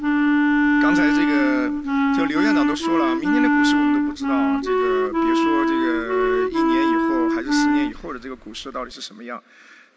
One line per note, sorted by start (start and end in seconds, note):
0.00 1.83 D4
1.83 2.30 C#4
2.31 2.77 D4
2.79 3.21 E4
3.21 4.13 D4
4.19 4.62 C#4
4.62 5.09 F#4
5.10 6.03 E4
6.04 6.50 F#4
6.50 7.43 E4
7.43 7.90 D4